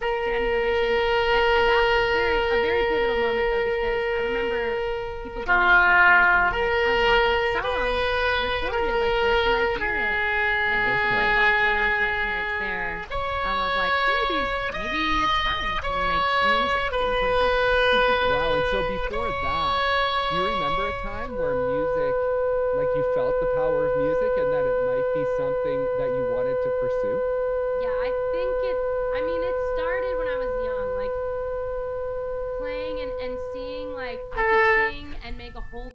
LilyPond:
\new Staff \with { instrumentName = "oboe" } { \time 4/4 \tempo 4 = 55 ais'1~ | ais'4 f'4 ais'4 b'4 | ais'4 gis'2. | cis''4. dis''4 cis''4 b'8~ |
b'4. cis''2 b'8~ | b'1~ | b'1~ | b'2.~ b'8 a'8 | }